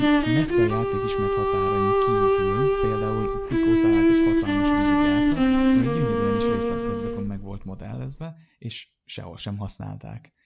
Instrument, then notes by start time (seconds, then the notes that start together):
viola
0.00 D4
0.22 D#4
0.50 F4
0.69 G4
3.51 E4
4.46 D4
5.36 C4
5.84 A#3